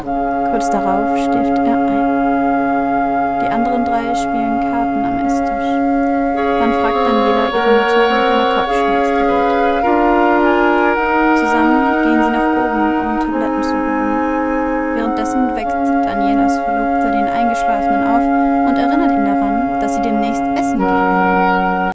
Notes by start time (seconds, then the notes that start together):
0.00 C#3 C#4 G#4 F5
5.20 C#4
6.34 G#4 C#5
6.93 C4
7.51 A#3 A#4 F#5
8.08 C4
8.66 C#4 G#4 F5
9.27 B4
9.82 D4 F4 A#4
10.42 G#5
10.94 D#4 F#5
13.27 C4 G#4 G#5
15.03 F#5
15.59 C#4 F5
19.66 C#3
20.77 F#3 A#4 F#5